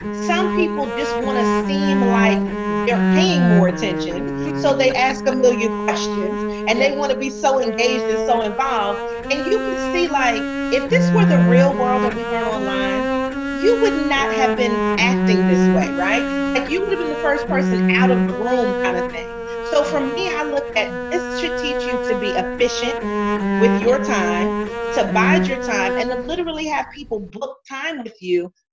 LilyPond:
\new Staff \with { instrumentName = "cello" } { \time 4/4 \tempo 4 = 73 gis4 ais8 gis8 g4 gis8 fis8 | f8 dis8 cis4 gis2~ | gis4~ gis16 a4 ais4 c'8.~ | c'16 cis'4 f4 gis8 ais8 c'8.~ |
c'16 cis'4 a8 gis8 fis4 cis'8.~ | cis'16 ais4 fis4 b4 ais8.~ | ais4~ ais16 b2~ b16 ais8 | gis8 g8 gis4 ais8 fis8 b4 | }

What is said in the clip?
Some people just want to seem like they're paying more attention, so they ask a million questions and they want to be so engaged and so involved. And you can see, like, if this were the real world and we weren't online, you would not have been acting this way, right? Like, you would have been the mm-hmm. first person out of the room, kind of thing. So, for me, mm-hmm. I look at this should teach you to be efficient with your time, to bide your time, and to literally have people book time with you